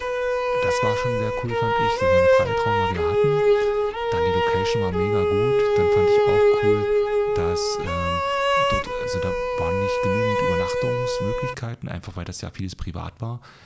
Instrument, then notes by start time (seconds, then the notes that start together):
violin
0.00 B4
1.49 A#4
1.97 C5
2.45 A#4
2.96 G#4
3.93 A#4
4.91 G#4
7.86 C#5
8.85 B4